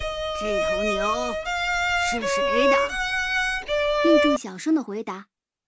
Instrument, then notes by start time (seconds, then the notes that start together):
violin
0.00 D#5
1.45 F5
2.22 C#5
2.89 F#5
3.67 D5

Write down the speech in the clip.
这头牛是谁的？”立柱小声的回答